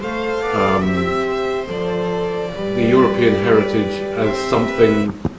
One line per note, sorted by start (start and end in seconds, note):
0.00 0.40 A3
0.00 0.85 A4
0.00 0.41 C5
0.00 0.80 F5
0.40 0.83 B3
0.40 0.82 D5
0.80 1.68 C4
0.80 1.66 G4
0.80 1.65 E5
0.80 1.24 E5
1.25 2.51 C5
1.66 2.52 F3
1.66 2.51 A4
1.66 4.23 D5
2.52 4.21 G3
2.52 5.05 G4
2.52 4.22 B4
4.21 5.06 C4
4.21 4.64 C5
4.21 5.06 E5
4.64 5.06 B4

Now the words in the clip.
um, the European heritage as something